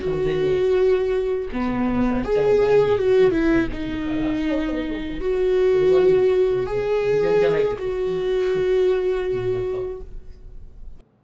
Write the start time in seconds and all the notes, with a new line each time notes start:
0.00 F#4
1.52 B3
2.24 G#4
2.98 F#4
3.31 E4
3.72 D#4
5.20 F#4
6.66 G#4
7.78 F#4